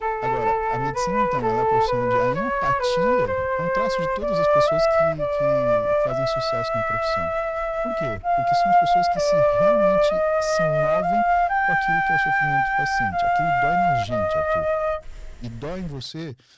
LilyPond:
\new Staff \with { instrumentName = "flute" } { \time 4/4 \tempo 4 = 128 a'2 b'4 a'4 | b'4 cis''4 b'4 c''4~ | c''4 d''4 e''4 d''4~ | d''4 e''2.~ |
e''4. f''2 d''8~ | d''4. dis''2 f''8~ | f''8 g''2.~ g''8 | f''2 dis''2 | }